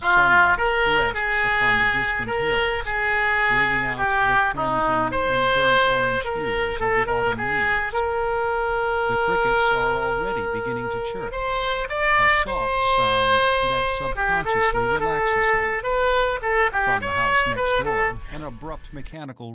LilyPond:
\new Staff \with { instrumentName = "oboe" } { \time 4/4 \tempo 4 = 106 f'4 ais'4 gis'2 | ais'4 gis'2 g'4 | dis'4 c''2 ais'4 | a'8 ais'8 gis'4 ais'2~ |
ais'1 | c''4 d''4 c''2~ | c''4 g'8 a'8 ais'8 a'4. | b'4 a'8 g'8 cis''4 b'8 a'8 | }